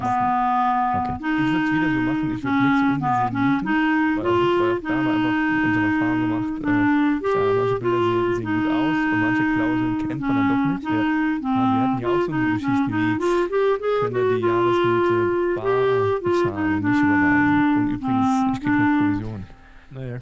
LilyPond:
\new Staff \with { instrumentName = "clarinet" } { \time 4/4 \tempo 4 = 100 b2 dis'2 | cis'4 b8 cis'8 dis'4 f'4 | dis'2. d'4 | g'4 f'4 dis'2~ |
dis'4 cis'4 dis'4 c'4 | f'8 dis'8 cis'8 dis'8 f'8 g'8 gis'8 fis'8 | f'2 g'4 f'8 dis'8 | d'2 c'4 d'4 | }